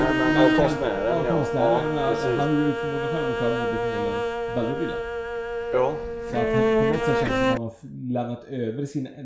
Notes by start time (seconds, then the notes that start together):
0.00 D#4
0.65 A#3
6.34 A3
6.94 A#3
7.28 C4